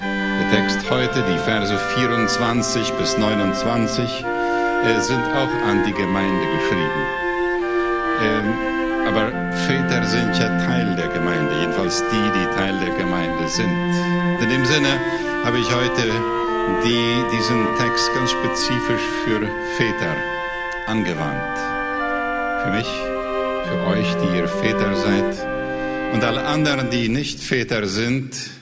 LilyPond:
<<
  \new Staff \with { instrumentName = "clarinet" } { \time 4/4 \tempo 4 = 71 g''4 f''2 e''4~ | e''4 f''4 g''8 gis''8 ais''4 | a''4 g''2 f''4~ | f''2 g''2 |
a''2. b''8 a''8 | ais''2. a''4~ | a''4 g''4 f''4 dis''4 | d''2 c''2 | }
  \new Staff \with { instrumentName = "oboe" } { \time 4/4 b'4 c''4 d''4 c''4~ | c''4 ais'2 c''4~ | c''4 d''4 c''8 g'8 a'4~ | a'4 c''4 d''4 c''4~ |
c''2 d''4 dis''4 | d''2. c''4~ | c''4 d''2 c''4~ | c''4 b'4 g'2 | }
  \new Staff \with { instrumentName = "viola" } { \time 4/4 d'4 a'4 g'2~ | g'4 f'4 dis'8 f'8 g'4~ | g'8 f'4 e'16 d'16 e'4 c'4~ | c'4 f'2 e'4 |
f'1~ | f'1~ | f'4 d'2 g'4 | gis'4 g'8 f'8 dis'2 | }
  \new Staff \with { instrumentName = "cello" } { \time 4/4 g4 a4 b4 c'4~ | c'4 d'4 dis'4 e'4 | f'4 ais4 c'4 f4~ | f4 a4 ais4 c'4 |
f4 f'8 e'8 d'8 c'8 ais8 a8 | ais8 a8 ais8 c'8 d'8 dis'8 f'4~ | f'4 b2 c'4 | f4 g4 c2 | }
>>